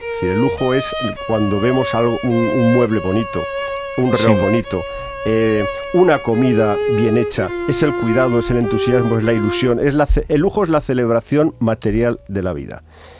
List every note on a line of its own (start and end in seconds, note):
0.00 0.57 A#4
0.57 1.15 D#5
1.15 2.30 C#5
2.30 2.88 C5
2.90 4.04 C#5
4.04 4.62 C5
4.63 6.31 C#5
6.31 7.32 G#4
7.36 7.47 F#4
7.47 8.61 F4
8.61 9.19 G4
9.22 9.79 F4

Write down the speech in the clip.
Es decir, el lujo es cuando vemos algo, un, un mueble bonito, un reloj Sí. bonito, eh, una comida bien hecha, es el cuidado, es el entusiasmo, es la ilusión. Es la ce- el lujo es la celebración material de la vida.